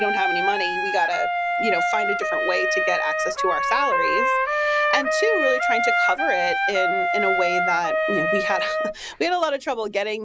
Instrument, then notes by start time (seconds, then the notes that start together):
trumpet
0.00 G5
0.53 G#5
1.12 F5
2.21 D#5
3.36 C#5
3.91 C5
4.46 D5
5.04 D#5
5.59 F5
6.17 G5
6.74 F5
7.83 D#5